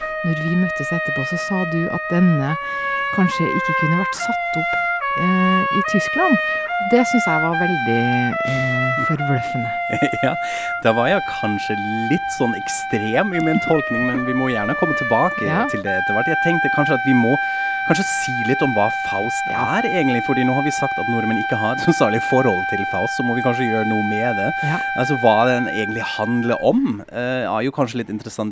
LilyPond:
\new Staff \with { instrumentName = "trumpet" } { \time 4/4 \tempo 4 = 72 dis''2. cis''4 | c''4 f''4 cis''4 dis''4 | f''4 g''4 e''4 f''4~ | f''4 g''2. |
f''8 dis''8 d''2 g''4~ | g''1~ | g''1~ | g''1 | }